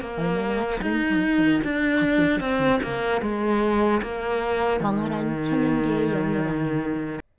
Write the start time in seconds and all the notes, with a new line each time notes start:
0.00 A#3
0.81 D#4
1.64 D4
2.40 C4
2.83 A#3
3.21 G#3
4.02 A#3
4.80 D#3